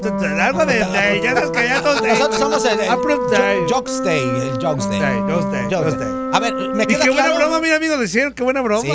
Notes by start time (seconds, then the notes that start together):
0.00 G3
0.52 F#3
1.00 E3
1.93 A3
2.87 B3
3.84 C4
4.77 G3
5.75 C4